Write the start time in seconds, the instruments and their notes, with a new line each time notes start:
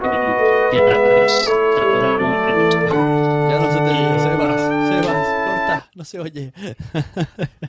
0.00 tuba B3, trombone F#4, horn B4, trumpet D#5
0.37 tuba A3
0.73 tuba G#3, trombone B3, trumpet E5
1.44 tuba A3, trombone E4, horn A4, trumpet C#5
1.81 tuba G3
2.17 tuba F#3, trombone A3, trumpet D5
2.52 tuba E3
2.88 tuba D3, trombone D4, trumpet F#5
4.34 tuba D4
4.70 trumpet G5
5.07 tuba C#4, trombone E4, trumpet A5